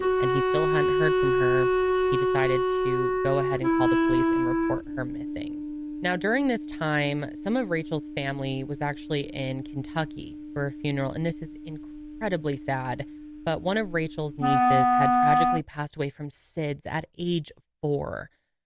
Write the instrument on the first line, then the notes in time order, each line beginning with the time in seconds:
clarinet
0.00 F#4
3.61 E4
4.81 D4
14.39 B3